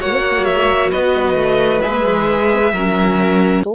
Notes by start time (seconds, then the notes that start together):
0.00 A#3 F#4 C#5 F#5
0.44 E5
0.90 B3 B4 D#5
1.34 A3
1.81 G#3 G#4 E5
2.72 F#3 C#4 A#4